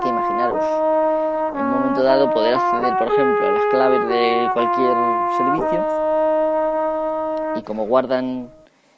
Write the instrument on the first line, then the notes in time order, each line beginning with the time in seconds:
trombone
0.00 F4
0.52 D#4
1.53 C#4
2.07 D#4
2.54 F4
2.81 F#4
3.08 G#4
4.08 F#4
4.56 F4
5.60 D#4